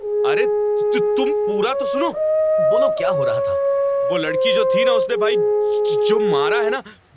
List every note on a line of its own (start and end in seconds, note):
0.00 1.69 G#4
1.69 2.11 C#5
2.13 2.97 D#5
2.97 4.24 C#5
4.24 5.09 C5
5.09 6.76 G#4